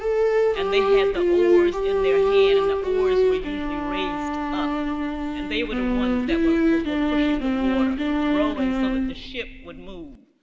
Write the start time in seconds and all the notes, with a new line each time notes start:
0.00 A4
0.55 G4
1.15 F4
1.72 G4
2.83 F#4
3.44 D4
5.71 B3
6.28 E4
6.85 D4
7.39 C4
7.98 D4
8.56 C4